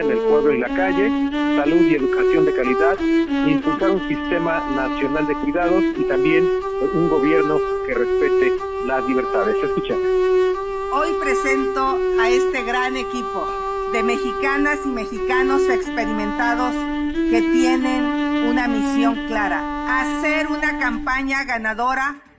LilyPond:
\new Staff \with { instrumentName = "viola" } { \time 4/4 \tempo 4 = 91 a4 cis'4 d'8 e'8 fis'4 | g'8 e'8 cis'8 d'16 e'16 d'2~ | d'8 e'8 fis'4 g'2 | fis'4 g'2 fis'4 |
g'2 fis'4 g'4~ | g'2. fis'4 | d'2 e'4 d'4~ | d'16 cis'8. d'2. | }